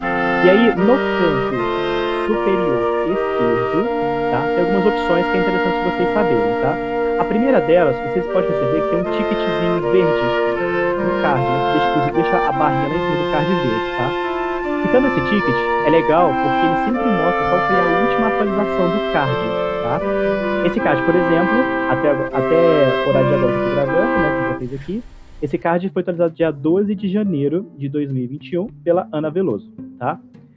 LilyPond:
<<
  \new Staff \with { instrumentName = "flute" } { \time 4/4 \tempo 4 = 78 f''4 dis''2 d''4 | dis''4 f''2.~ | f''2~ f''8. d''4 dis''16~ | dis''8. d''4 c''4 f''4 g''16~ |
g''8. a''2.~ a''16 | ais''4 g''4 f''2 | e''4 d''2 c''4~ | c''4 e''4 d''4 c''4 | }
  \new Staff \with { instrumentName = "oboe" } { \time 4/4 a'4 ais'4 c''4 ais'4~ | ais'1~ | ais'2.~ ais'8. c''16~ | c''8. ais'4 a'8 ais'8 c''4 d''16~ |
d''16 c''2~ c''8. d''4~ | d''4 c''4 d''2 | c''2 b'4 g'4~ | g'4 c''4. b'8 g'4 | }
  \new Staff \with { instrumentName = "clarinet" } { \time 4/4 c'4 g'4 f'2 | g'4 d'2.~ | d'2~ d'8. g'4 f'16~ | f'1~ |
f'16 e'8 f'2.~ f'16~ | f'4 e'4 a'4 g'4~ | g'4 a'4 g'8 f'8 e'4~ | e'4 g'4 f'4 e'4 | }
  \new Staff \with { instrumentName = "bassoon" } { \time 4/4 f4 g4 a4 ais4 | dis4 ais2.~ | ais2.~ ais8. a16~ | a8. ais4 f8 g8 a4 ais16~ |
ais16 c'8 f4~ f16 f'8 e'8 d'8 c'8 | ais4 c'2 b4 | c'4 f4 g4 c4~ | c4 c'4 g4 c4 | }
>>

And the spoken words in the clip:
E aí, no canto superior esquerdo, tá? Tem algumas opções que é interessante vocês saberem, tá? A primeira delas, vocês podem perceber que tem um ticketzinho verde no card, né? Que deixa, inclusive deixa a barrinha lá em cima do card verde, tá? Clicando nesse ticket é legal porque ele sempre mostra qual foi a última atualização do card, tá? Esse card, por exemplo, até, até horário de agora que eu estou gravando, né, com vocês aqui, esse card foi atualizado dia 12 de janeiro de 2021 pela Ana Veloso, tá?